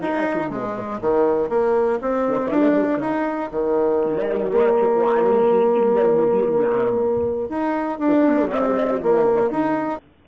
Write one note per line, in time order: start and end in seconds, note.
0.01 0.50 D#4
0.50 1.00 G#3
1.01 1.49 D#3
1.49 1.99 A#3
2.01 2.50 C4
2.50 3.00 D4
3.00 3.50 D#4
3.51 4.50 D#3
4.50 7.49 A#3
7.49 7.98 D#4
7.98 8.48 D4
8.51 9.01 C4
9.03 9.50 A#3
9.50 9.99 D#4